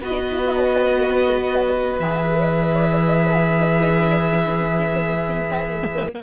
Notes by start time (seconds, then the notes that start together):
0.00 B3 F#4 B4 D#5
1.99 E3 G#4 E5